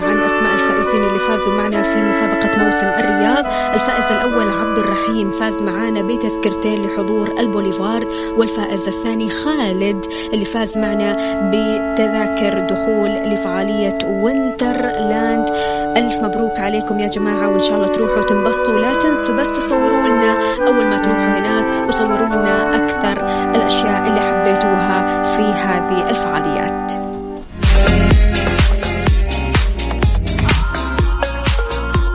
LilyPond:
<<
  \new Staff \with { instrumentName = "flute" } { \time 4/4 \tempo 4 = 70 d''2 e''4 fis''4 | e''4 d''4 cis''2~ | cis''1~ | cis''8 e''2.~ e''8~ |
e''4 fis''2. | d''2. c''4 | b'8 a'2~ a'8 g'4~ | g'1 | }
  \new Staff \with { instrumentName = "oboe" } { \time 4/4 a'4 b'4 a'2 | b'2 a'2~ | a'1~ | a'1~ |
a'1~ | a'4 b'2 a'4 | g'4. fis'16 e'16 fis'4 d'4~ | d'1 | }
  \new Staff \with { instrumentName = "clarinet" } { \time 4/4 fis'2 e'4 d'4 | b4 e'2.~ | e'1~ | e'8 cis'2.~ cis'8~ |
cis'4 d'2. | fis'2 e'2 | d'4 e'8 c'8 a8 d'16 c'16 b4~ | b1 | }
  \new Staff \with { instrumentName = "bassoon" } { \time 4/4 d'8 cis'8 b4 cis'4 d'4 | gis2 a2~ | a1~ | a1~ |
a4 d2. | d'4 b4 gis4 a4 | b8 g8 c4 d4 g,4~ | g,1 | }
>>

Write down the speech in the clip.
عن أسماء الفائزين اللي فازوا معنا في مسابقة موسم الرياض. الفائز الأول عبد الرحيم فاز معنا بتذكرتين لحضور البوليفارد والفائز الثاني خالد اللي فاز معنا بتذاكر دخول لفعالية وينتر لاند ألف مبروك عليكم يا جماعة وإن شاء الله تروحوا تنبسطوا لا تنسوا بس تصوروا لنا أول ما تروحوا هناك وصوروا لنا أكثر الأشياء اللي حبيتوها في هذه الفعاليات.